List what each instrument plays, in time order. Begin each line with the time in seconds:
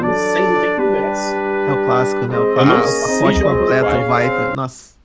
0.00 tuba F#3, trombone D4, horn A4, trumpet D5
0.77 tuba G3, horn G4, trumpet B4
2.30 tuba G#3, trombone C4, horn G#4, trumpet D#5
2.69 tuba A#3, trombone C#4
3.06 tuba C4, trombone D#4
3.42 tuba G#3, trombone C4
3.82 trombone C#4, tuba C#4, trumpet F5
4.22 trombone C4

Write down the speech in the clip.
Não, sem, não tem conversa. É o clássico, né? O, clá- o pacote completo, o Viper. Nossa.